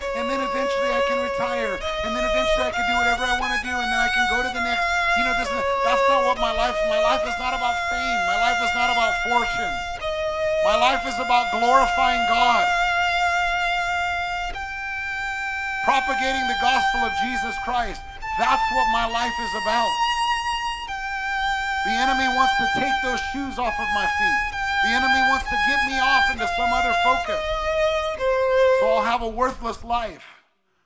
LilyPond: \new Staff \with { instrumentName = "violin" } { \time 4/4 \tempo 4 = 66 cis''2 dis''4 f''8 fis''16 gis''16 | fis''4 f''4 cis''4 dis''4 | f''2. dis''4 | f''1 |
g''1 | a''4 ais''2 g''4~ | g''2 gis''4 g''4 | gis''8 g''8 f''4 dis''4 c''4 | }